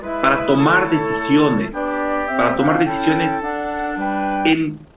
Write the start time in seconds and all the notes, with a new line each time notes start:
0.00 G#3 E4 B4 E5
0.55 A3 A4 C#5
1.71 B3 D4 G4 D5
2.27 C4 E5
2.56 D4 F5
2.84 C#4 E4 A4 G5
3.40 D4 F#5
3.96 G3 B4 G5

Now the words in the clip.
para tomar decisiones para tomar decisiones en,